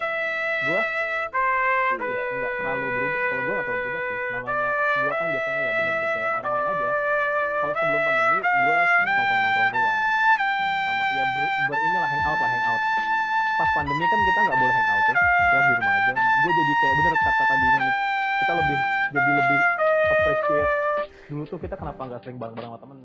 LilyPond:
\new Staff \with { instrumentName = "trumpet" } { \time 4/4 \tempo 4 = 91 e''2 c''4 b'4~ | b'2~ b'8. d''4 e''16~ | e''4.~ e''16 d''2 e''16~ | e''8. f''4 g''4 a''4 g''16~ |
g''4.~ g''16 a''2~ a''16~ | a''4 b''16 ais''8. a''4 f''4 | g''8 a''8 ais''4 a''4 g''4~ | g''4 f''4 dis''4 d''4 | }